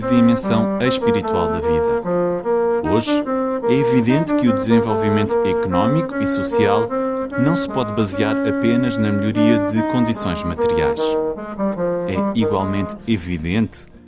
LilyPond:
\new Staff \with { instrumentName = "bassoon" } { \time 4/4 \tempo 4 = 148 c'4 g4 c'8 ais8 a4 | ais4 f4 ais4 dis'8 d'8 | c'4 ais4 dis'8 d'8 c'8 ais8 | a4 ais4 c'4 cis'4 |
ais4 c'4 cis'4 gis4 | cis'2. d'4 | dis'4 gis4 ais4 dis4 | gis8 g8 f4 g8 dis8 gis4 | }